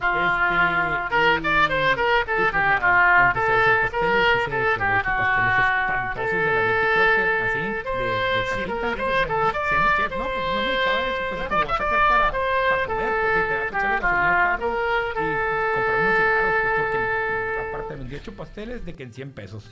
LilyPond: \new Staff \with { instrumentName = "oboe" } { \time 4/4 \tempo 4 = 107 f'2 ais'8 d''8 c''8 ais'8 | a'8 g'8 f'4 a'4 ais'4 | a'8 g'8 fis'2 a'4~ | a'2 c''4. ais'8 |
c''8 a'8 d''4 c''2~ | c''8 d''16 e''16 d''4 c''4 a'4~ | a'8 g'8 f'4 ais'4 a'4~ | a'1 | }